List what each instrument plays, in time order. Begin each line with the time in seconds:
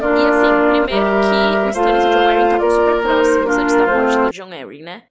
0.00 bassoon A#3, clarinet D4, oboe F4, flute D5
0.88 bassoon G3, clarinet G4, oboe A#4, flute E5
1.73 bassoon A3, clarinet F4, oboe C5, flute F5
2.59 bassoon A#3, oboe A#4, flute D5
3.03 clarinet D#4, flute C5
3.44 clarinet D4, oboe F4, flute A#4
3.87 bassoon A3, clarinet C4, flute C5